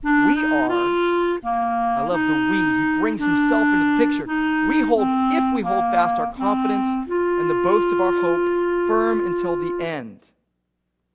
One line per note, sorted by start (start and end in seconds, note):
0.03 0.35 D4
0.35 0.68 D#4
0.68 1.39 F4
1.42 2.11 A#3
2.11 3.17 D#4
3.17 4.23 D4
4.25 4.94 D#4
4.94 5.61 C4
5.61 6.32 A#3
6.37 7.07 C4
7.07 9.89 F4